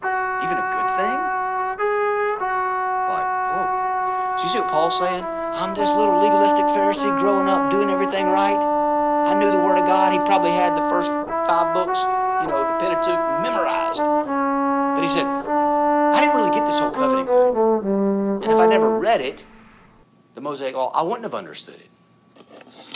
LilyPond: \new Staff \with { instrumentName = "trombone" } { \time 4/4 \tempo 4 = 101 fis'2. gis'4 | fis'1~ | fis'8. e'4 d'2 cis'16~ | cis'4.~ cis'16 d'2~ d'16~ |
d'2. e'4 | fis'4 e'2~ e'8 d'8 | cis'2 d'2~ | d'8 c'8 b8 a8 g4 a4 | }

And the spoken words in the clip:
Even a good thing? Like, whoa. So you see what Paul's saying? I'm this little legalistic Pharisee growing up, doing everything right. I knew the Word of God. He probably had the first five books, you know, the Pentateuch memorized. But he said, I didn't really get this whole coveting thing. And if I never read it, the Mosaic Law, I wouldn't have understood it.